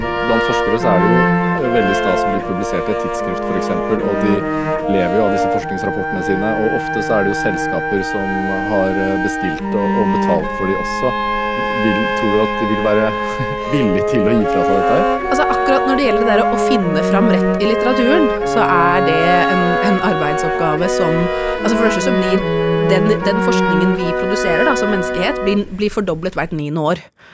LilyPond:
<<
  \new Staff \with { instrumentName = "flute" } { \time 4/4 \tempo 4 = 75 d''4 c''4 f''4 d''4~ | d''4 dis''4 f''4 g''4~ | g''1 | ais''4 gis''2.~ |
gis''4 dis''4 f''4 fis''4 | f''4 dis''2 f''4~ | f''4 fis''4 dis''4 e''8 dis''8 | cis''2 dis''2 | }
  \new Staff \with { instrumentName = "oboe" } { \time 4/4 ais'4 a'4 c''4 ais'4~ | ais'1~ | ais'1~ | ais'4 c''2.~ |
c''2 cis''2~ | cis''2 c''4 cis''4~ | cis''2 b'2~ | b'4 ais'4 b'2 | }
  \new Staff \with { instrumentName = "horn" } { \time 4/4 f'1~ | f'4 dis'4. d'8 dis'4~ | dis'1~ | dis'1~ |
dis'4 gis'2 fis'4 | gis'4 ais'4 gis'2~ | gis'4 fis'2 e'8 fis'8 | gis'4 fis'2. | }
  \new Staff \with { instrumentName = "cello" } { \time 4/4 ais4 f4 a4 ais4 | gis4 g8 dis8 ais4 dis4~ | dis2 dis'2 | g4 gis2.~ |
gis2 cis'8 c'8 ais4 | gis4 fis4 gis4 cis4 | cis'8 b8 ais4 b8 ais8 gis8 fis8 | e4 fis4 b2 | }
>>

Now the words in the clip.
blant forskere så er det jo eh, veldig stas å bli publisert i et tidsskrift f.eks., og de lever jo av disse forskningsrapportene sine. Og ofte så er det jo selskaper som har eh, bestilt og, betalt for de også. Vil, tror du at de vil være villige til å gi fra seg dette her? Altså Akkurat når det gjelder det der å finne fram rett i litteraturen, så er det en, en arbeidsoppgave som altså For det første så blir den, den forskningen vi produserer da, som menneskehet, blir, blir fordoblet hvert niende år.